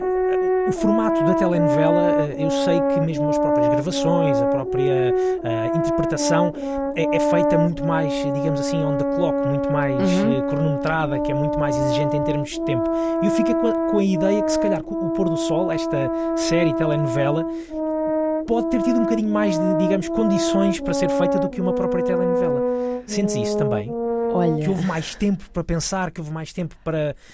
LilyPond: \new Staff \with { instrumentName = "horn" } { \time 4/4 \tempo 4 = 78 fis'4 e'4 d'4 cis'4 | d'4 cis'4 fis'4 e'4 | d'8 cis'8 d'4 cis'2~ | cis'2~ cis'16 d'4.~ d'16~ |
d'16 e'2 dis'4 e'8.~ | e'2. dis'4 | e'4 dis'4 e'4 cis'4 | b2 gis4 ais4 | }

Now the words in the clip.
o formato da telenovela, eh, eu sei que mesmo as próprias gravações, a própria uh, interpretação é, é, feita muito mais, digamos assim, on the clock, muito mais uhum. uh, cronometrada, que é muito mais exigente em termos de tempo. E eu fico com a, com a ideia que, se calhar, o Pôr do Sol, esta série telenovela, pode ter tido um bocadinho mais de, digamos, condições para ser feita do que uma própria telenovela. Sentes isso também? Olha... Que houve mais tempo para pensar, que houve mais tempo para.